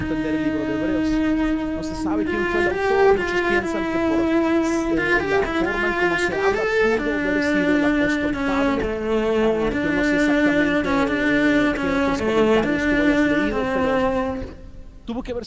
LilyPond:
\new Staff \with { instrumentName = "cello" } { \time 4/4 \tempo 4 = 133 dis'1~ | dis'4 f'4 g'4 f'4 | e'2. f'8 g'8 | e'8 f'4. g'8 a'4 d'8~ |
d'2~ d'8 cis'4 a8~ | a4. d'2~ d'8 | cis'8 d'4. cis'4 a4 | d'2 c'2 | }